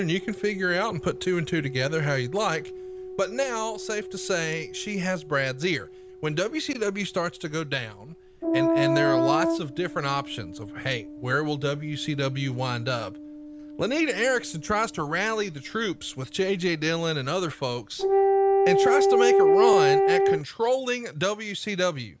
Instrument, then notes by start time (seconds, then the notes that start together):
horn
0.00 F#4
8.42 E4
9.62 D4
17.99 G4